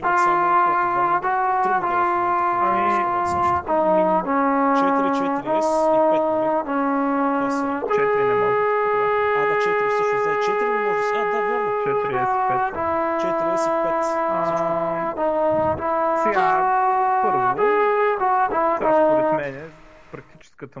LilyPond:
\new Staff \with { instrumentName = "trombone" } { \time 4/4 \tempo 4 = 99 f'2 fis'4 f'4~ | f'2 dis'4 cis'4~ | cis'4 dis'2 cis'4~ | cis'4 gis'2.~ |
gis'1 | fis'4 e'2.~ | e'4 dis'4 e'4 fis'4~ | fis'4 gis'4 fis'8 e'8 dis'4 | }